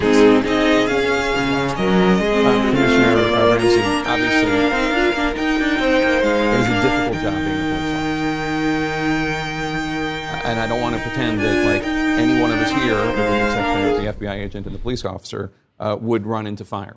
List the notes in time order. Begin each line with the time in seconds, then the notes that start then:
0.00 G#3 C4 D#4 G#4
0.42 C4 D#4 G#4 D#5
0.86 C#4 F5
1.35 C#3
1.75 F#3 A#4 D#5
2.19 G#3 G#4
2.31 C4
2.63 F#4
2.74 A3 F4 F5
3.14 A#3 D5
3.58 F4 A#4 A#5
3.82 D4
4.03 D#4 G5
4.46 A#3 D4 F5
4.71 C4 D#4
4.90 D4 F4
5.13 A#3 D4
5.34 D#4 G5
5.59 D4
5.79 C4 C5
6.03 A#3
6.22 G#3 F5
6.67 A#3 D4 A#4
7.12 D#3 D#4 G5
10.97 D#4
11.36 D4 F4 G#5
11.80 D#4 G5
12.49 D4
12.70 C4 C5
12.92 A#3
13.14 G#3 F5
13.56 A#3 D4 A#4
13.82 G#4